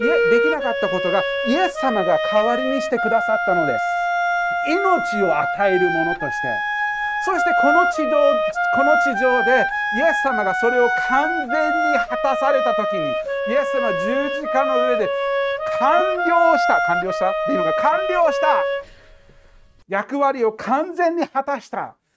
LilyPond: \new Staff \with { instrumentName = "clarinet" } { \time 4/4 \tempo 4 = 102 ais'4 cis''2 dis''4~ | dis''4 f''2.~ | f''4. g''4 gis''4.~ | gis''8 f''4 dis''4 f''4 g''8~ |
g''8 gis''4 fis''2 f''8~ | f''8 dis''2 cis''4.~ | cis''8 dis''4 cis''4 dis''4 f''8~ | f''4 dis''2 cis''4 | }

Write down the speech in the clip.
できなかったことが、イエス様が代わりにしてくださったのです。命を与えるものとして。そしてこの地上この地上でイエス様がそれを完全に果たされた時にイエス様は十字架の上で完了した。完了した？でいいのか完了した役割を完全に果たした。